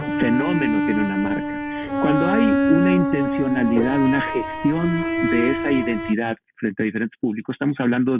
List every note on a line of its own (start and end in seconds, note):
0.00 1.86 D4
1.86 3.77 C#4
3.79 4.73 D#4
4.73 6.13 E4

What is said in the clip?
fenómeno tiene una marca. Cuando hay una intencionalidad, una gestión de esa identidad frente a diferentes públicos, estamos hablando